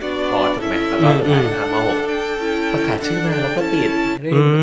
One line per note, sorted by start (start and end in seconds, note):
0.00 0.60 B3
0.00 0.60 D4
0.00 0.58 F#4
0.00 0.60 D5
0.58 1.20 C#4
0.58 1.19 E4
0.58 4.17 A4
0.58 1.21 E5
1.19 2.39 D4
1.19 2.37 D4
1.19 2.08 F#5
2.08 2.98 G5
2.37 2.97 C#4
2.37 2.99 E4
3.00 3.58 D4
3.00 3.30 F#5
3.31 3.60 G5
3.58 4.17 C#4
3.58 4.17 E4
3.58 4.17 A5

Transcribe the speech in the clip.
คอร์สถูกไหมแล้วก็สุดท้ายอืมอะมหกประกาศชื่อมาแล้วก็ติดเรียอืน